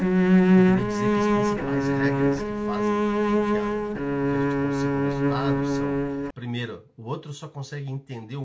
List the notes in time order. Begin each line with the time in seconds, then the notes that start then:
0.00 F#3
0.78 G#3
1.60 C#3
2.37 G#3
3.95 C#3